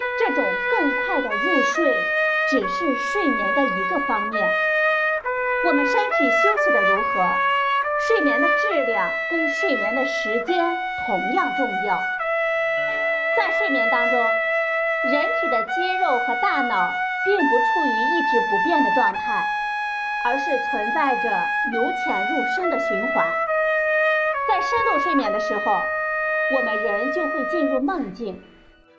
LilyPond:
\new Staff \with { instrumentName = "trumpet" } { \time 4/4 \tempo 4 = 69 b'4. cis''8 dis''4 cis''4~ | cis''4 dis''4 b'4 e''8 d''8 | cis''4 d''4 e''2 | fis''2 e''2~ |
e''2 fis''2 | a''2 gis''2~ | gis''4 fis''4 e''4 dis''4 | cis''4 dis''2. | }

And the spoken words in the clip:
这种更快的入睡只是睡眠的一个方面，我们身体休息的如何，睡眠的质量跟睡眠的时间同样重要。在睡眠当中，人体的肌肉和大脑并不处于一直不变的状态，而是存在着由浅入深的循环。在深度睡眠的时候，我们人就会进入梦境。